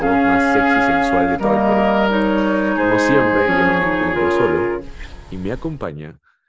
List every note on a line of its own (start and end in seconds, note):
0.00 1.38 C#4
0.00 1.39 C#4
0.00 1.39 G#4
0.00 1.39 F5
1.39 2.76 G3
1.39 2.08 A#3
1.39 2.75 A#4
1.39 2.09 D#5
2.08 3.44 D#4
2.08 2.78 C#5
2.75 3.45 G#3
2.75 4.82 G#4
2.75 3.47 C5
3.44 4.15 F3
3.44 3.78 C#4
3.44 4.14 C#5
3.80 4.11 D#4
4.11 4.83 C#3
4.11 4.80 F4
4.11 4.83 A#4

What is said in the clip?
voz más sexy y sensual de todo el Perú. Como siempre, yo no me encuentro solo y me acompaña